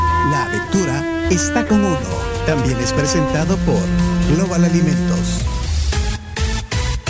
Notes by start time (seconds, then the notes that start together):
0.00 F4
0.66 E4
1.32 D4
1.69 C4
2.02 A#3
2.69 C4
3.39 F3